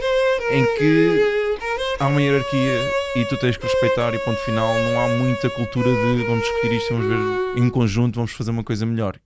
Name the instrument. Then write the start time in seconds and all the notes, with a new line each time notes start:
violin
0.00 C5
0.39 A#4
0.77 G#4
1.60 A#4
1.78 C5
1.98 C#5
3.61 C5
3.98 C#5
5.76 B4
6.17 A#4
6.97 F#4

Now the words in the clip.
em que há uma hierarquia e tu tens que respeitar e ponto final, não há muita cultura de vamos discutir isto, vamos ver em conjunto, vamos fazer uma coisa melhor.